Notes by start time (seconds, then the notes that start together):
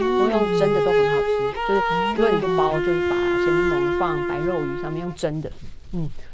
0.00 F#4
0.32 G#4
1.55 A#4
2.16 G#4
2.42 F#4
2.72 F4